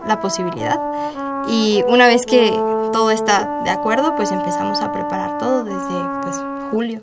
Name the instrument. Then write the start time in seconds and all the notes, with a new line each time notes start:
trombone
0.00 E4
0.58 D4
1.13 C#4
1.72 B3
2.24 A3
3.39 D4
5.66 C#4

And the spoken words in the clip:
la posibilidad. Y una vez que todo está de acuerdo, pues empezamos a preparar todo desde pues julio,